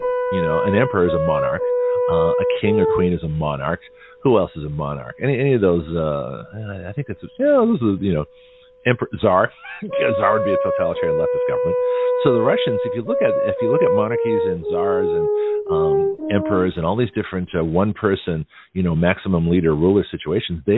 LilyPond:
\new Staff \with { instrumentName = "horn" } { \time 4/4 \tempo 4 = 115 b'2 cis''4 b'4~ | b'4 a'4 b'2~ | b'1~ | b'1~ |
b'2. cis''4~ | cis''4 b'2.~ | b'4 cis''4 b'4 ais'4 | gis'2 g'4 dis'4 | }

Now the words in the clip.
You know, an emperor is a monarch. Uh, a king or queen is a monarch. Who else is a monarch? Any any of those? Uh, I think it's yeah, those are you know emperor, czar. czar would be a totalitarian leftist government. So the Russians, if you look at if you look at monarchies and czars and um, emperors and all these different uh, one-person, you know, maximum leader ruler situations, they